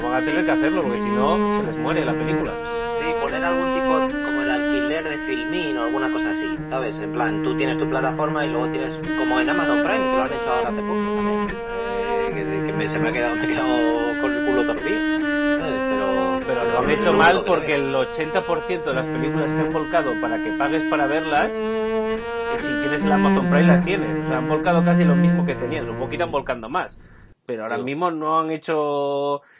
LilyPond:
\new Staff \with { instrumentName = "cello" } { \time 4/4 \tempo 4 = 73 dis'4 gis4 dis4 ais4 | c'4 d'4 dis'2 | dis2. dis'8 d'8 | c'8 ais8 gis4 ais4 dis4 |
dis'4 d'4 dis'8 d'8 c'4 | ais8 gis8 ais2 dis4 | dis'2 a4 ais8 d'8 | g8 f8 dis4 f4 ais,4 | }